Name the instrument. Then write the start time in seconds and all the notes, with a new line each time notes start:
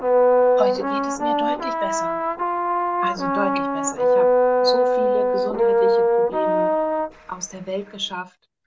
trombone
0.00 B3
0.80 C#4
1.19 D4
1.59 E4
2.38 F4
3.17 C#4
3.95 B3
5.56 A#3
6.32 D#4